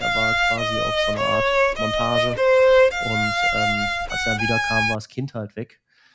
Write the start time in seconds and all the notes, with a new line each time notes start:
0.00 F5
0.57 D#5
1.17 C#5
1.76 D#5
2.36 C5
2.90 F5
4.09 F#5
4.38 G#5